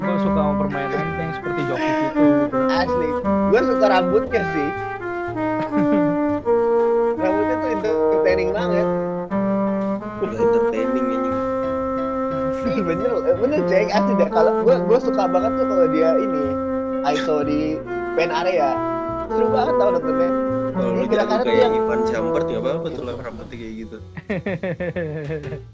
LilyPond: \new Staff \with { instrumentName = "bassoon" } { \time 4/4 \tempo 4 = 84 g4 g'4 f'8 dis'8 d'8 c'8 | b8 g8 c'4 g'4 f'8 dis'8 | d'4 ais4 dis'4 dis4 | f4 g4 gis8 ais8 c'4~ |
c'2. f8 g8 | a8 f8 c'2.~ | c'4 f'4 e'4 a8 b8 | c'4 fis8 gis8 a4 e4 | }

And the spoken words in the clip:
gue suka sama permainan yang seperti joki gitu gitu Asli. Gue suka rambutnya sih. rambutnya tuh entertaining banget. nggak entertaining anjing Ih bener, bener cek asli deh. Kalau gue gue suka banget tuh kalau dia ini ISO di pen area. Seru banget tau nontonnya. kalau lu gerakannya kayak yang- Iman Jampert nggak apa-apa tuh lah rambutnya kayak gitu